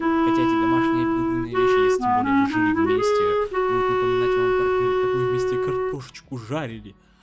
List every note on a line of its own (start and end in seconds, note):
0.00 1.47 E4
1.51 1.99 F#4
1.99 2.22 B3
2.22 2.47 C#4
2.49 2.74 D#4
2.74 2.85 E4
2.85 2.97 F#4
2.97 3.47 G#4
3.51 5.96 F#4